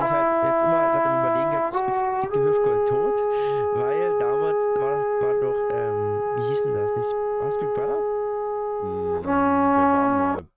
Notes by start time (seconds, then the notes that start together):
0.00 E4
1.73 F#4
2.30 G#4
9.23 C#4